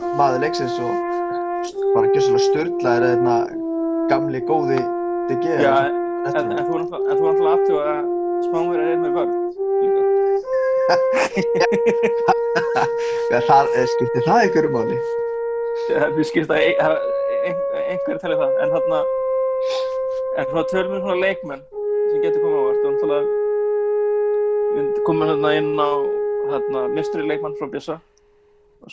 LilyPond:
\new Staff \with { instrumentName = "horn" } { \time 4/4 \tempo 4 = 69 f'2 g'4 f'4 | e'4 f'2. | g'4 f'2 g'4 | c''4 ais'2.~ |
ais'2. cis''4~ | cis''4 c''2.~ | c''4 gis'2.~ | gis'1 | }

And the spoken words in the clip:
maður leiksins og bara gjössalega störla er þetta gamli góði De En, en þú er náttúrulega- aftur að smáverðar er með vörð líka. Já, það, eh, skiptir það einhverju máli? við skilst að ein- ein- einhverju tali það. En þarna en svona tölum við svona leikmenn sem getur komið ávart og náttúrulega við komum hérna inn á hérna, mistri leikmann frá Bjössa. Og